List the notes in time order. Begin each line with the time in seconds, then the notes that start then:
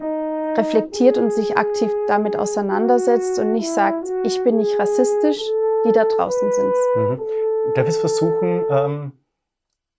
0.00 D#4
0.92 G#4
2.69 F#4
3.58 E4
4.02 F#4
4.47 G#4
5.37 A4
6.26 B4
7.17 A4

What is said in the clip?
reflektiert und sich aktiv damit auseinandersetzt und nicht sagt, ich bin nicht rassistisch, die da draußen sind. Mhm. Darf ich versuchen, ähm,